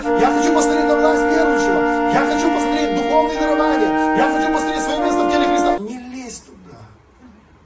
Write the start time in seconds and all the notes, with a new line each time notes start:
0.00 A#3 D4 A#4 F5
3.30 D#4 G5
4.95 D4 F4 F5